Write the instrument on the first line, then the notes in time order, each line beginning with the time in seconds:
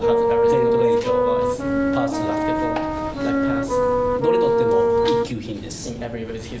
bassoon
0.00 A#3
1.02 B3
1.57 C#4
2.11 D#4
3.14 C#4
3.67 B3
4.20 A#3